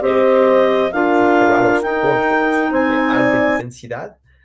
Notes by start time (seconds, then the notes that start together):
0.00 C4 G4 C5 D#5
0.91 D4 F4 A#4 F5
1.81 D#4 G5
2.71 C4 C5 G#5
3.16 D5